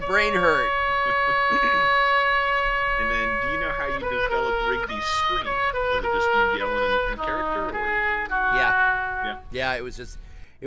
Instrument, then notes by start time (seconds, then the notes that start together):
oboe
0.00 C#5
4.01 B4
4.29 A#4
4.88 D#5
5.45 C#5
5.73 B4
6.03 A#4
6.59 B4
7.16 D#4
7.72 G#4
8.29 F#4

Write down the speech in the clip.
brain hurt. And then, do you know how you developed Rigby's scream? Was it just you yelling in, in character, or Yeah. Yeah. Yeah, it was just it